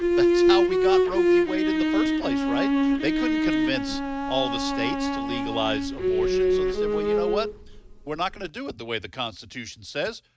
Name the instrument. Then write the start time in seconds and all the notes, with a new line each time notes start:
viola
0.00 F4
0.69 F#4
1.14 F4
1.46 D#4
2.23 C#4
2.99 D#4
3.71 C#4
5.99 F#3
6.74 G#3